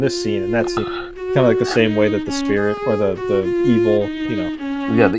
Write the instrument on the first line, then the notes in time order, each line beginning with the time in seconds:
viola
0.01 F4
1.16 F#4
1.72 D#4
2.26 C#4
2.56 G#4
3.16 F#4
3.42 F4
4.00 D#4
4.58 C#4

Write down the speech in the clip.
this scene and that scene, kind of like the same way that the spirit or the the evil, you know, yeah the